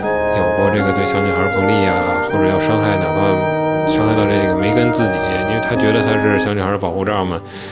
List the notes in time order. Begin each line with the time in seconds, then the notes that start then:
0.00 G#3 D#4 C5 G#5
0.77 C#4 G#4 F5
1.50 A#3 A#4
1.59 D4
2.28 D#3 D#4 G5
3.84 D#4
4.57 F5
4.95 C#4 G5
5.72 C4 G#4 G#5